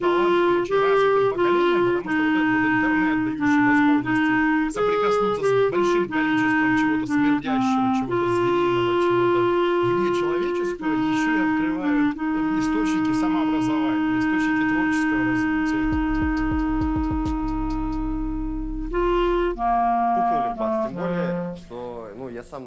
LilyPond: \new Staff \with { instrumentName = "clarinet" } { \time 4/4 \tempo 4 = 89 f'4 g'4 f'4 dis'4~ | dis'4 d'4 dis'4 gis'4 | g'8 f'8 dis'4. d'8 c'4 | f'1 |
dis'4. d'8 dis'2~ | dis'1~ | dis'1 | f'4 ais4. a8 f4 | }